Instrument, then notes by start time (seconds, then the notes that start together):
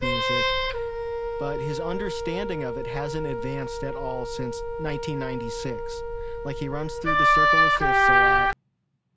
oboe
0.01 C5
0.73 A#4
7.05 D5
7.79 G4